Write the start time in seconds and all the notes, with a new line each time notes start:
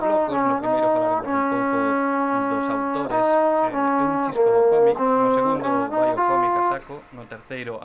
0.00 D#4
0.31 C#4
0.61 D#4
1.23 C#4
3.10 D#4
3.71 C#4
4.33 A#3
4.97 C4
5.60 C#4
5.90 D#4
6.16 F4